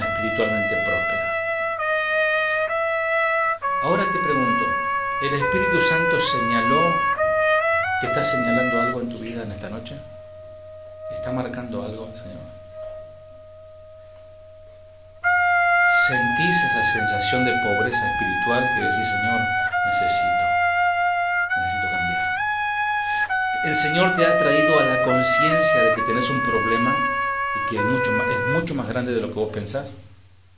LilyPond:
\new Staff \with { instrumentName = "trumpet" } { \time 4/4 \tempo 4 = 67 e''2 dis''4 e''4 | cis''2 b'4 cis''4 | dis''8 e''16 fis''16 e''4 dis''2~ | dis''1~ |
dis''4 f''4 gis''4 fis''4 | gis''4 fis''4 f''2 | fis''4 gis''4 fis''4 dis''4 | e''8 dis''8 cis''2 b'4 | }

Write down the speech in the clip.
espiritualmente próspera. Ahora te pregunto, ¿el Espíritu Santo señaló, te está señalando algo en tu vida en esta noche? ¿Está marcando algo, Señor? ¿Sentís esa sensación de pobreza espiritual que decís, Señor, necesito, necesito cambiar? ¿El Señor te ha traído a la conciencia de que tenés un problema y que es mucho más, es mucho más grande de lo que vos pensás.